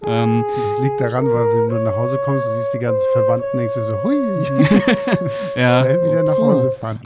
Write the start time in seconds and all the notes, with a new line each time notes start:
0.01 G#4
1.17 A#4
1.69 C#5
2.86 C5
3.39 C#5
5.66 C5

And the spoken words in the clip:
Ähm, Das liegt daran, weil wenn du nach Hause kommst, du siehst die ganzen Verwandten, denkst du so, hui, ich ja, schnell wieder nach Puh. Hause fahren.